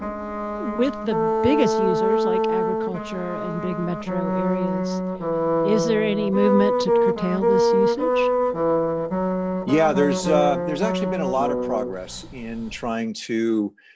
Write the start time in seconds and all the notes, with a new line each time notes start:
0.00 G#3
1.09 A3
2.92 G#3
4.05 F#3
5.19 E3
6.31 B3
6.85 A#3
7.15 G#3
7.40 A#3
7.97 B3
8.53 E3
9.09 F#3
9.66 G#3
9.93 F#3
10.23 F3
10.79 F#3
11.34 B2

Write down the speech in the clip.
with the biggest users like agriculture and big metro areas, is there any movement to curtail this usage? Yeah, there's uh, there's actually been a lot of progress in trying to